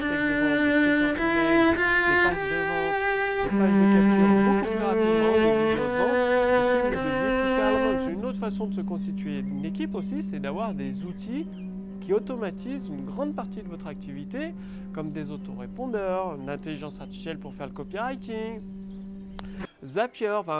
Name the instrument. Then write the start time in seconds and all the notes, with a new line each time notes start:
cello
0.00 D4
1.17 E4
1.75 F4
2.31 G4
3.49 G3
4.64 A3
5.77 B3
6.93 C4
8.08 G3